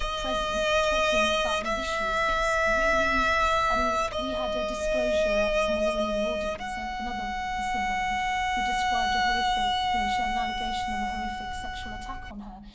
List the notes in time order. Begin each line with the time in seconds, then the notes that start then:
0.00 D#5
1.64 E5
4.11 D#5
6.58 F#5